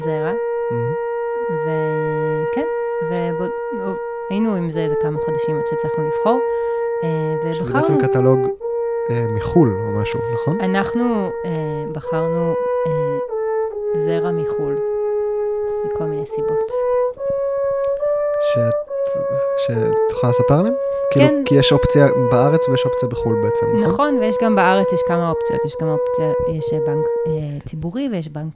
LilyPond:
\new Staff \with { instrumentName = "horn" } { \time 4/4 \tempo 4 = 70 ais'1~ | ais'4. a'8 ais'2~ | ais'4 g'4 ais'2~ | ais'2 b'4. a'8 |
gis'2. a'8 b'8 | cis''4 d''4 cis''4 a'8 b'8 | cis''4 b'2 ais'4 | b'4. ais'8 b'4 ais'4 | }